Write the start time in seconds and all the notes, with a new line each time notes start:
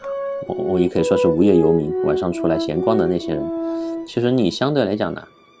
0.00 C#5
0.46 F#4
0.94 B4
1.38 G#4
1.82 F#4
2.29 E4
2.71 F#4
3.18 E4